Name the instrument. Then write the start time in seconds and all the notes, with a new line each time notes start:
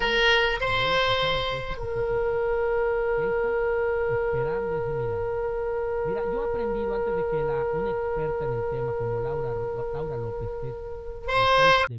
oboe
0.00 A#4
0.60 C5
1.77 A#4
11.27 C5